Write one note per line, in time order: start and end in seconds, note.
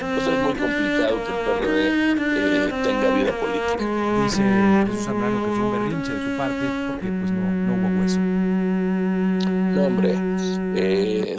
0.00 0.54 C4
0.57 1.09 D4
1.09 1.62 A#3
1.65 2.17 D#4
2.17 2.70 D4
2.70 3.23 C4
3.29 3.78 A#3
3.78 4.31 G#3
4.34 4.86 G3
4.86 5.90 G#3
5.90 6.97 C#4
7.01 11.25 F#3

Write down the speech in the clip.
pues es muy complicado que el PRD eh, tenga vida política. Dice Jesús Zambrano que fue un berrinche de tu parte porque pues no, no hubo hueso. No, hombre, eh,